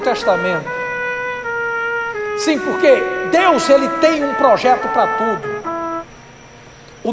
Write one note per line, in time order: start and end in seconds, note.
0.00 0.21 G#4
0.21 0.62 A#4
0.65 1.44 B4
1.44 2.14 A#4
2.14 2.55 G#4
2.55 3.36 F#4
3.36 4.19 E4
4.20 4.61 A4
4.63 4.80 G#4
4.80 5.41 A4
5.42 5.62 G#4
5.65 6.06 E4